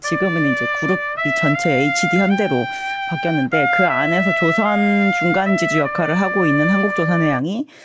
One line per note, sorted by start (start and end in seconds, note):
0.03 1.16 D5
1.16 1.54 E5
1.54 2.30 F5
2.30 3.46 G5
3.51 3.89 F5
3.89 4.65 E5
4.65 5.43 F5
5.45 5.84 E5
5.84 7.39 D5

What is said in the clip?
지금은 이제 그룹이 전체 HD 현대로 바뀌었는데 그 안에서 조선 중간 지주 역할을 하고 있는 한국조선해양이